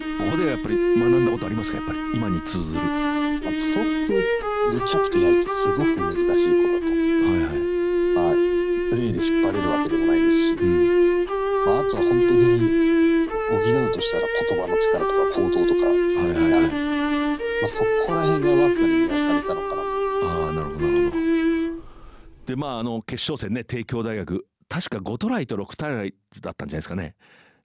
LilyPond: \new Staff \with { instrumentName = "viola" } { \time 4/4 \tempo 4 = 88 dis'4 f'4 dis'2 | d'4 dis'4 ais'8 gis'8 g'8 f'8 | g'8 e'16 g'16 f'4 e'4 f'4~ | f'4. e'8 d'8 e'4 f'8~ |
f'8 g'4 f'4 e'4 a'8~ | a'8 ais'4 a'8 g'8 f'4. | e'8 d'4 ais'8 a'8 g'8 f'8 e'8 | d'8 g'2 f'8 e'4 | }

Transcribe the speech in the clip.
ここではやっぱり学んだことありますか？やっぱり今に通ずる。まあ、プロップでキャプテンやるってすごく難しいことだと。はいはい。まあ、プレーで引っ張れるわけでもないですし、うん。まあ、あとは本当に補うとしたら言葉の力とか行動とか、はいはいはい。まあ、そこら辺が早稲田で磨かれたのかなと。ああ、なるほどなるほど。で、まああの決勝戦ね、帝京大学、確か5トライと6トライだったんじゃないですかね。